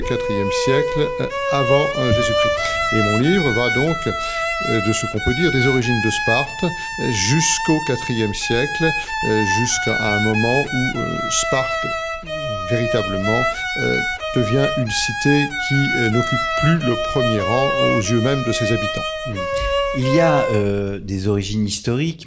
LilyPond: \new Staff \with { instrumentName = "violin" } { \time 4/4 \tempo 4 = 93 b'2 cis''4 d''4 | e''4 fis''4 e''2 | fis''4 gis''4 a''2~ | a''4 gis''4 a''4 fis''4 |
gis''8 fis''8 e''2 dis''4~ | dis''8 e''8 fis''4 dis''4 gis''4 | fis''4 e''4 dis''4 cis''4 | dis''2 cis''4 c''4 | }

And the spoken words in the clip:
4e siècle euh, avant euh, Jésus-Christ. Et mon livre va donc euh, de ce qu'on peut dire des origines de Sparte jusqu'au 4e siècle, jusqu'à un moment où Sparte véritablement devient une cité qui euh, n'occupe plus le premier rang aux yeux même de ses habitants. Hmm. Il y a euh, des origines historiques,